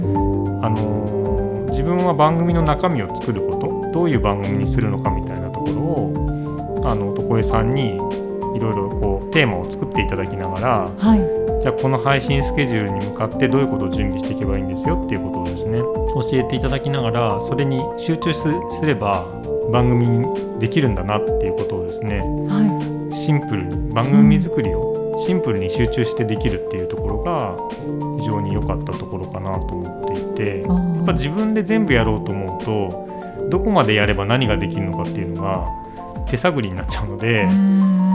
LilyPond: \new Staff \with { instrumentName = "tuba" } { \time 4/4 \tempo 4 = 54 g,4 g4 fis4 g4 | c4 d4 g2~ | g2 a4 b4 | c'2 a4 ais4~ |
ais4. a8 g4 a4 | d2 a2~ | a4 d4 fis4 g4 | fis8 e8 fis4 g4 e4 | }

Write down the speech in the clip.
あの自分は番組の中身を作ることどういう番組にするのかみたいなところをあの男江さんにいろいろこうテーマを作っていただきながら、はい、じゃあこの配信スケジュールに向かってどういうことを準備していけばいいんですよっていうことをですね教えていただきながらそれに集中すれば番組にできるんだなっていうことをですね、はい、シンプルに番組作りをシンプルに集中してできるっていうところが、非常に良かったところかなと思っていてやっぱ自分で全部やろうと思うとどこまでやれば何ができるのかっていうのが手探りになっちゃうので